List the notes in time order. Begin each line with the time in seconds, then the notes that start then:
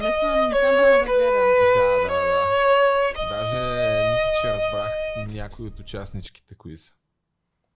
0.00 D#5
0.52 C#5
1.06 B4
2.08 C#5
3.15 D#5